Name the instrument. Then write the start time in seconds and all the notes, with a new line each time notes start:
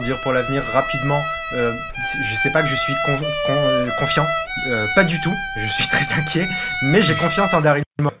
violin
0.00 E5
1.94 G5
2.55 E5
3.21 D5
3.86 E5
4.46 F#5
5.11 G5
6.39 F#5
6.98 E5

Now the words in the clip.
dire pour l'avenir rapidement, euh, je sais pas que je suis euh, confiant. Pas du tout. Je suis très inquiet. Mais j'ai confiance en Daryl